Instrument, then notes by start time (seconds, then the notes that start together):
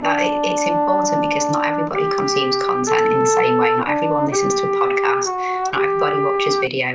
trombone
0.00 D4
1.93 G4
2.86 A4
3.85 D4
4.31 G4
5.25 F#4
5.75 G4